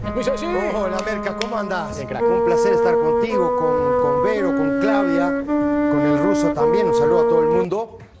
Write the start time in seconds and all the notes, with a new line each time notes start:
0.02 G#3
2.18 A#3
3.29 B3
4.34 C#4
5.46 D4
6.57 A#3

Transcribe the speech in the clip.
¡Mi Cecilio! Hola, Merca, ¿cómo andás? Bien, crack. Un placer estar contigo, con, con Vero, con Claudia, con el ruso también. Un saludo a todo el mundo.